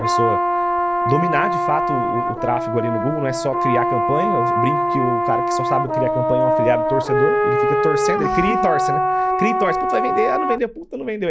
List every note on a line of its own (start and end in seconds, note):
0.00 2.35 F4
2.35 3.52 E4
3.52 5.88 F4
5.88 7.05 D#4
7.06 8.22 G#4
8.22 10.58 F#4